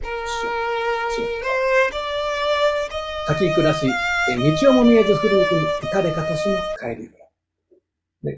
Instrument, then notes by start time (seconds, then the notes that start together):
violin
0.03 A#4
1.42 C5
1.91 D5
2.90 D#5
3.87 F5
4.37 D#5
4.83 D5
5.82 D#5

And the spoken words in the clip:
年を。年が変わるというと。書き暮らし、え道をも見えず降る雪に、いかれか年の帰りぐらい。